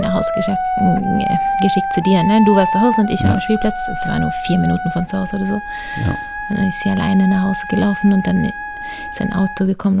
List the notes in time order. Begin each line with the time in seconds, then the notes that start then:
0.00 E5
0.48 F#5
1.00 G5
2.01 A5
3.01 F#5
5.07 G#5